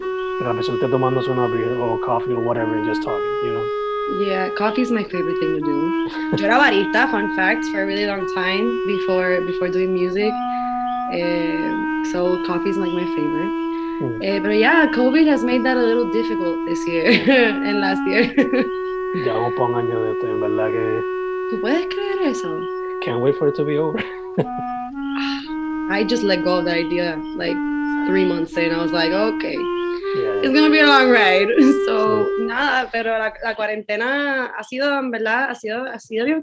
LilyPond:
\new Staff \with { instrumentName = "clarinet" } { \time 4/4 \tempo 4 = 59 fis'2~ fis'8 dis'8 gis'4~ | gis'4 fis'8 e'8 dis'2 | fis'2 b4 dis'4 | e'2 dis'4 e'4~ |
e'4 cis'4 fis'2~ | fis'1 | b8 cis'8 dis'2 d'4 | dis'4 f'8 g'8 gis'4 g'4 | }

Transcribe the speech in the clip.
la persona esté tomándose una beer or coffee or whatever and just talking, you know? Yeah, coffee is my favorite thing to do. Yo era barista, fun fact, for a really long time before before doing music. Eh, so coffee is like my favorite. Mm. Eh, but yeah, COVID has made that a little difficult this year and last year. Ya vamos para un año de esto, en verdad que ¿Tú puedes creer eso? can't wait for it to be over. I just let go of the idea like three months in. I was like, okay, Yeah, it's gonna be a long ride. So nada, pero la, la cuarentena ha sido, en verdad, ha sido, ha sido bien